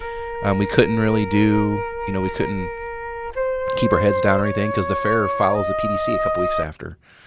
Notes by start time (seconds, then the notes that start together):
0.00 A#4
3.35 C5
4.42 C#5
5.54 D#5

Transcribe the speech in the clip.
um, we couldn't really do. You know, we couldn't keep our heads down or anything because the fair follows the PDC a couple weeks after.